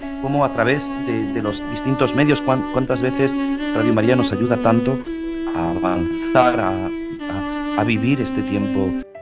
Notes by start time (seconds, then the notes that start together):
0.00 C#4
1.43 D4
2.89 C#4
3.58 D4
3.98 C#4
4.30 B3
5.06 E4
7.19 D4
7.93 C4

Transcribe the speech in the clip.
como a través de, de los distintos medios, cuántas veces Radio María nos ayuda tanto a avanzar, a, vivir este tiempo,